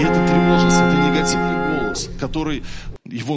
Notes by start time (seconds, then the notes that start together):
0.00 F3 C4 G#4 F5